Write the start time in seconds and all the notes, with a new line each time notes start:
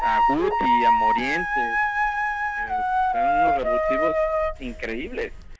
0.00 A#5
0.38 G#4
0.50 A#5
1.18 G#5
2.67 F#5
3.13 F5
3.62 D#5